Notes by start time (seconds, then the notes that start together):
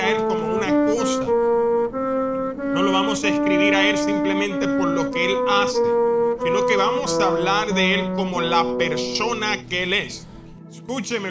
0.00 A3
0.64 D4
0.96 C4
1.25 A#3
1.91 C4
2.56 C#4
3.21 D4
4.47 C#4
5.10 B3
5.72 A#3
6.37 B3
7.03 E3
7.68 F#3
8.31 B2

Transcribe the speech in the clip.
a Él como una cosa. No lo vamos a escribir a Él simplemente por lo que Él hace, sino que vamos a hablar de Él como la persona que Él es. Escúcheme